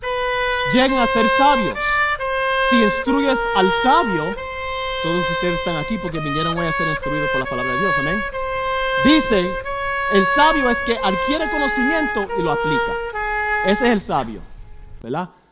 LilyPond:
\new Staff \with { instrumentName = "oboe" } { \time 4/4 \tempo 4 = 137 b'2 c''2 | d''4 c''2 ais'4~ | ais'2 c''2~ | c''2 dis''4 cis''4 |
c''4 cis''2 c''4~ | c''2 cis''2~ | cis''4 c''4 gis'2 | ais'2 gis'2 | }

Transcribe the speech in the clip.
Llegan a ser sabios. Si instruyes al sabio, todos ustedes están aquí porque vinieron hoy a ser instruidos por la palabra de Dios. Amén. Dice, el sabio es que adquiere conocimiento y lo aplica. Ese es el sabio, ¿verdad?